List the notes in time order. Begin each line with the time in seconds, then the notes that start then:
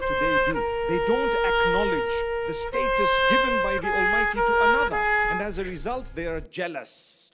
0.00 C5
0.53 A#4
2.72 C5
3.83 G#4
4.36 A#4
4.91 G#4